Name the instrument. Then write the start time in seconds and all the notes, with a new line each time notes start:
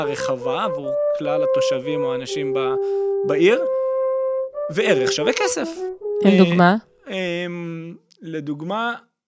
horn
0.00 A4
0.17 C5
0.40 B4
0.61 C5
0.83 D5
1.22 C5
1.82 B4
2.27 G4
3.47 C5
4.53 D5
4.76 G4
5.17 A4
5.34 B4
5.57 E4
5.76 F#4
6.01 G#4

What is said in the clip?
הרחבה, עבור כלל התושבים או האנשים ב, בעיר, וערך שווה כסף. תן אה, דוגמה. אמ, לדוגמה,